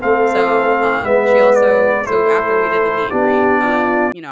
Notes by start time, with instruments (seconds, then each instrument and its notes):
0.00 tuba A3, trombone C4, horn A4, trumpet F5
1.01 tuba G#3, trombone B3, horn B4, trumpet E5
1.55 trumpet D5
2.06 tuba A3, trombone E4, horn A4, trumpet C5
3.09 tuba B3, trombone D4, horn G4, trumpet D5
3.63 horn F4